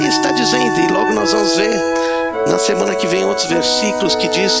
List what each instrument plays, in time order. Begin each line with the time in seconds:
0.00 tuba D#4, trombone F#4, horn F#4, trumpet A5
1.16 trombone E4, tuba E4, horn B4, trumpet G#5
2.31 tuba A3, horn C#5, trumpet F#5
3.48 tuba B3, trombone D#4, horn B4
4.05 horn A4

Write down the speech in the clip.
está dizendo, e logo nós vamos ver na semana que vem outros versículos que diz